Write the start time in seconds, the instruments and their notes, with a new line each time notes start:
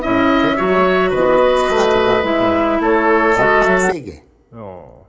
0.00 bassoon C#4, clarinet E4, oboe D#5, flute E5
0.56 bassoon F#3, clarinet F#4, oboe C#5
1.10 bassoon B3, oboe B4, flute D#5
1.69 bassoon A3
2.22 bassoon G#3, clarinet E4, flute E5
2.80 bassoon A3, oboe A4, flute C#5
3.36 bassoon G#3, clarinet F#4, flute D#5
3.64 bassoon F#3, flute E5
3.80 flute F#5